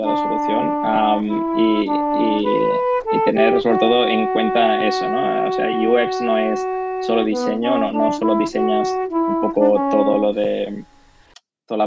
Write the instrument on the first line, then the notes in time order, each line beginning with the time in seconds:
saxophone
0.00 D4
1.25 E4
1.84 D4
2.42 B4
3.04 A4
3.32 G4
3.64 F#4
7.28 B3
7.60 C#4
7.91 D4
8.19 E4
8.51 F#4
9.07 E4
9.55 D4
9.70 C#4